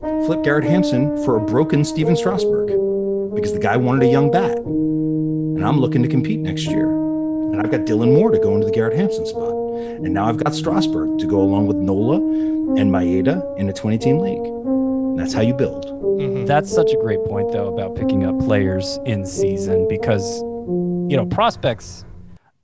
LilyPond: \new Staff \with { instrumentName = "tuba" } { \time 4/4 \tempo 4 = 90 dis'4 d'4 dis'4 ais8 gis8 | g4 gis4 ais4 dis4~ | dis2 dis'2 | a2 ais4 dis4 |
dis'4 d'4 dis'4 c'4 | cis'4 ais4 c'4 cis'4 | g4 a4 ais4 c'4 | cis'4 g8 a8 ais4 f4 | }